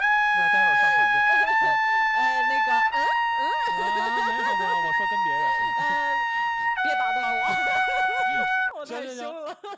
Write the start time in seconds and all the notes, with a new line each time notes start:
0.00 G#5
1.45 A5
2.91 A#5
6.76 F#5